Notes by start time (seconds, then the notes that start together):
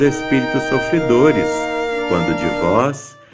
0.00 D#4 A#4 G5
0.96 A#3 F5
1.90 D4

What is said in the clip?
espíritos sofredores, quando de vós